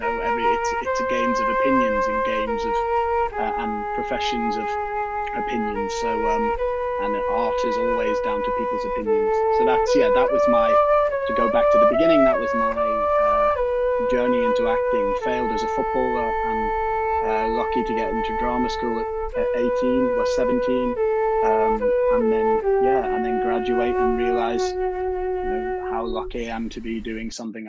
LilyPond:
\new Staff \with { instrumentName = "flute" } { \time 4/4 \tempo 4 = 73 ais'4 c''2 ais'4 | gis'2. ais'4 | b'2. a'4 | b'8 d''4 cis''8 d''8 e''8 cis''8 d''8~ |
d''8 b'2 a'4.~ | a'2.~ a'8 b'8~ | b'4. a'4 b'8 a'8 g'8 | fis'1 | }